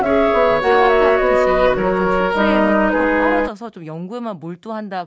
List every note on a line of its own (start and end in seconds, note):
0.00 0.29 C#4
0.00 0.60 G#4
0.00 1.47 C#5
0.00 0.59 E5
0.33 0.62 B3
0.60 1.19 A#3
0.60 2.33 F#4
0.60 0.88 F#5
0.88 1.16 E5
1.16 1.76 B3
1.16 1.74 D#5
1.47 1.76 B4
1.75 2.34 F#3
1.75 2.92 A#4
1.75 2.33 C#5
2.34 2.92 G3
2.34 3.48 D#4
2.34 2.90 D#5
2.90 3.48 G#3
2.90 3.48 G#4
2.90 3.47 B4